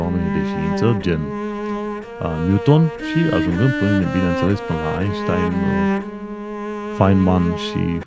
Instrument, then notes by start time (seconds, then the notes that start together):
cello
0.00 G3
1.03 G#3
2.02 A#3
2.99 D#4
3.55 D4
4.03 C4
4.50 A#3
5.03 G#3
5.51 G3
6.01 G#3